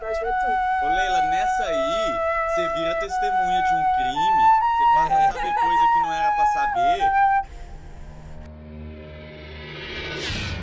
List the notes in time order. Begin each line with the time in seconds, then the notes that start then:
0.00 E5
0.23 F#5
1.64 E5
3.07 F#5
4.14 A5
4.60 A#5
5.09 G5
5.36 G#5
5.57 A#5
6.03 G#5
6.74 F5
6.98 G5